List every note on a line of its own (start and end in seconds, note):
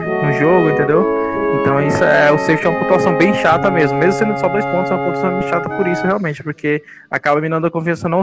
0.00 0.47 F#3
0.00 0.45 A3
0.00 0.91 F#4
0.00 0.87 D#5
0.46 0.89 G#3
0.46 0.89 B3
0.89 1.32 A3
0.89 2.62 C#4
0.89 1.80 E4
0.89 1.74 C#5
1.34 1.75 G#3
1.74 2.61 F#3
1.74 3.48 D#5
1.81 2.62 A4
2.61 3.48 G#3
2.61 3.49 C4
2.61 6.09 G#4
3.49 6.11 C#3
3.49 5.66 C#4
3.49 5.68 F5
5.66 6.09 D#4
5.66 6.12 F#5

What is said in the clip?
no jogo, entendeu? Então isso é o safety é uma pontuação bem chata mesmo, mesmo sendo só dois pontos, é uma pontuação bem chata por isso realmente, porque acaba minando a confiança não